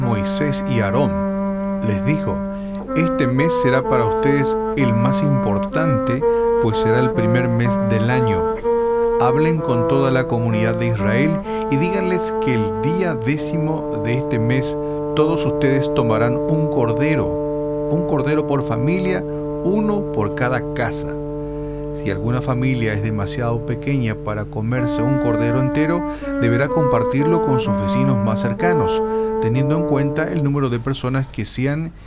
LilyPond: \new Staff \with { instrumentName = "bassoon" } { \time 4/4 \tempo 4 = 63 g2. c'8 b8 | a4 g4 c'8 ais8 a8 f8 | g8 a8 ais4 e4 f8 g8 | a2 d2~ |
d1~ | d1~ | d2 d'4. cis'8 | b8 a8 g4 a4 d4 | }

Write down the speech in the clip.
Moisés y Aarón. Les dijo, este mes será para ustedes el más importante, pues será el primer mes del año. Hablen con toda la comunidad de Israel y díganles que el día décimo de este mes todos ustedes tomarán un cordero, un cordero por familia, uno por cada casa. Si alguna familia es demasiado pequeña para comerse un cordero entero, deberá compartirlo con sus vecinos más cercanos, teniendo en cuenta el número de personas que sean